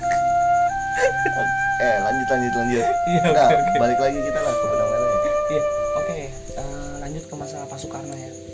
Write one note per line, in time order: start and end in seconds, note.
0.00 0.68 F5
0.68 2.75 G5
2.77 4.13 F5
4.13 4.46 D#5
4.46 6.18 D5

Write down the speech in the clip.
eh lanjut lanjut lanjut Iya, oke, oke. balik lagi kita lah ke benang merah ya iya oke eh, lanjut ke masalah Pak Soekarno ya